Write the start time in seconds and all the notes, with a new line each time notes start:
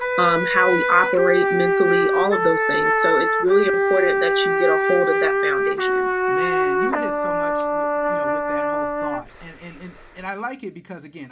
0.00 B4
1.17 G4
2.30 A4
3.49 G4
5.77 F#4
6.94 D4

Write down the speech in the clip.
um, how we operate mentally, all of those things. So it's really important that you get a hold of that foundation. Man, you hit so much, you know, with that whole thought, and and and, and I like it because again,